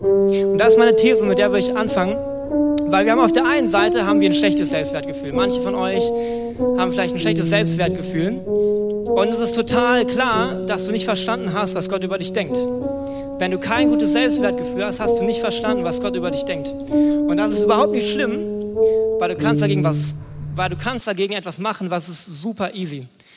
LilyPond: \new Staff \with { instrumentName = "tuba" } { \time 4/4 \tempo 4 = 96 g4 a4 b4 cis'4 | d'4 e'4 f'8 d'4 cis'8~ | cis'8 b4 ais4 b4 e8~ | e8 fis4 gis4 ais4 b8~ |
b8 fis2.~ fis8 | b8 cis'4. d'4 b4 | ais4 b4 cis'4 d'4 | gis2 a4 d4 | }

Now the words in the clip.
Und das ist meine These, mit der will ich anfangen. Weil wir haben auf der einen Seite haben wir ein schlechtes Selbstwertgefühl. Manche von euch haben vielleicht ein schlechtes Selbstwertgefühl. Und es ist total klar, dass du nicht verstanden hast, was Gott über dich denkt. Wenn du kein gutes Selbstwertgefühl hast, hast du nicht verstanden, was Gott über dich denkt. Und das ist überhaupt nicht schlimm, weil du kannst dagegen was, weil du kannst dagegen etwas machen, was ist super easy.